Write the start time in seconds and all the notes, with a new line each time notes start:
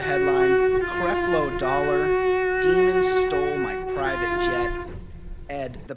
0.00 F#4
0.81 F4
1.61 F#4
4.04 F4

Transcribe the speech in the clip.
headline, Creflo Dollar, demons stole my private jet. Ed, the